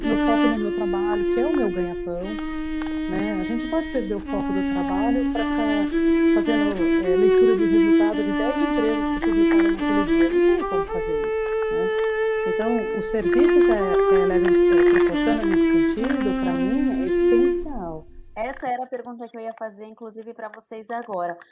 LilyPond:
\new Staff \with { instrumentName = "viola" } { \time 4/4 \tempo 4 = 109 d'4 f'2. | dis'2.~ dis'8. cis'16~ | cis'4.~ cis'16 d'4 e'4 d'16~ | d'16 e'8 fis'4 e'4 d'4~ d'16~ |
d'8. e'4 d'8 e'8 f'8 g'8 a'16~ | a'1 | f'4 g'4 f'4. d'8 | e'4 c'2 f'4 | }